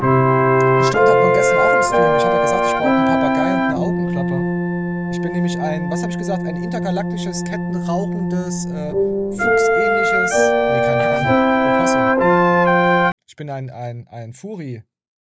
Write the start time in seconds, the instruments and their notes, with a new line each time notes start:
0.00 tuba C3, trombone E4, horn G4, trumpet C5
0.93 tuba A3, trombone F4, horn C5, trumpet F5
1.89 tuba A#3, horn D5, trumpet G5
2.82 tuba C4, trombone E4, horn C5
3.74 tuba F3, trombone F4, trumpet A5
8.91 tuba G3
9.38 tuba A3, trumpet F5
10.30 tuba A#3, horn D5, trumpet G5
11.23 tuba C4, trombone E4, horn C5
12.18 tuba F3, trombone F4, trumpet A5
12.66 trumpet G5